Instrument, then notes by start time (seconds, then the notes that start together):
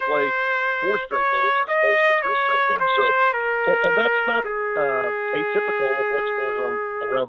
trumpet
0.00 C5
1.11 C#5
1.67 D#5
2.22 C#5
2.79 C5
3.33 A#4
4.44 G#4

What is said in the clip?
play four straight games as opposed to three straight games. So, and, and that's not uh, atypical of what's going on around